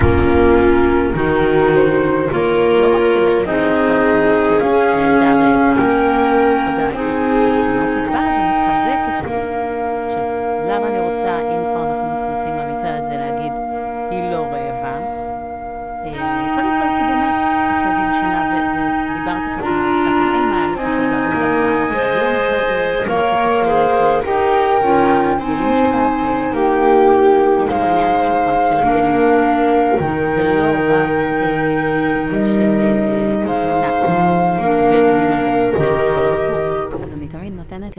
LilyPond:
<<
  \new Staff \with { instrumentName = "flute" } { \time 4/4 \tempo 4 = 52 ais'4. c''8 cis''4 dis''4 | f''4 g''4 gis''4 g''4 | f''1~ | f''2 g''2~ |
g''8 gis''8 ais''4 gis''2 | f''4 g''4 gis''4 g''4 | f''2 g''2 | dis''4 f''2 dis''4 | }
  \new Staff \with { instrumentName = "viola" } { \time 4/4 f'4 fis'4 ais'4 gis'4~ | gis'4 ais'4 gis'4 ais'4~ | ais'1~ | ais'1~ |
ais'2 dis''2 | cis''8 c''8 ais'4 c''4 g'4 | c''4 ais'2.~ | ais'4 c''4 ais'2 | }
  \new Staff \with { instrumentName = "clarinet" } { \time 4/4 cis'4 dis'4 f'4 dis'4 | cis'2 dis'2 | d'1~ | d'2 dis'2~ |
dis'4 f'4 dis'4 c''4 | ais'8 gis'8 g'8 f'8 dis'2~ | dis'4 d'4 dis'2~ | dis'2 d'4 g'4 | }
  \new Staff \with { instrumentName = "double bass" } { \time 4/4 ais4 dis4 ais4 c'4 | cis'4 ais4 c'4 dis'4 | ais1~ | ais2 dis'2~ |
dis'4 d'4 c'8 ais8 gis4 | ais4 dis'8 cis'8 c'4 ais4 | gis4 ais4 dis2 | g4 gis8 f8 ais4 dis4 | }
>>